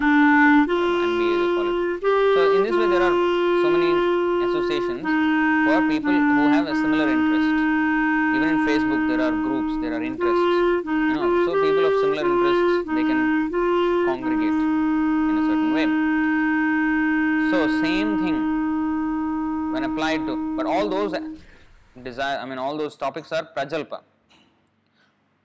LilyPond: \new Staff \with { instrumentName = "clarinet" } { \time 4/4 \tempo 4 = 90 d'4 f'2 g'4 | f'2.~ f'8 dis'8~ | dis'4 d'4 dis'2~ | dis'2.~ dis'16 f'8.~ |
f'16 dis'8 f'8 g'4 f'4 dis'8.~ | dis'16 f'4 dis'2~ dis'8.~ | dis'1~ | dis'1 | }